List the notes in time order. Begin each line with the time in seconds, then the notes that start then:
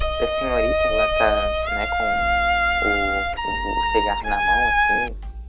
0.00 D#5
1.66 F5
3.36 A#5
4.24 G#5